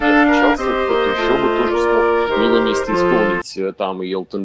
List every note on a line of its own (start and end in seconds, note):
0.00 0.57 D4
0.00 0.58 D4
0.00 0.26 A4
0.00 0.56 F5
0.28 0.56 A#4
0.56 0.85 C4
0.56 1.15 G4
0.56 1.72 C5
0.56 1.70 D#5
0.87 1.15 A#3
1.15 1.72 A3
1.15 2.28 F4
1.70 2.26 A#3
1.70 2.86 A#4
1.70 2.27 D5
2.26 2.83 D#3
2.26 2.85 G4
2.26 3.42 C5
2.86 3.42 F3
2.86 3.42 F4
2.86 3.42 A4